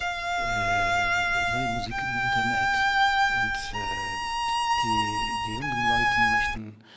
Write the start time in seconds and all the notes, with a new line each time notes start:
0.00 F5
1.90 G5
3.73 A#5
5.61 G#5